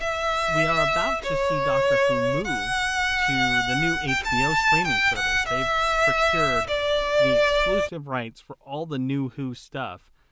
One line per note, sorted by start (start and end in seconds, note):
0.00 1.21 E5
1.23 2.44 C#5
2.44 4.07 F#5
4.07 4.22 G5
4.24 4.84 A5
4.84 5.15 G5
5.15 5.45 F#5
5.45 6.67 E5
6.67 7.88 D5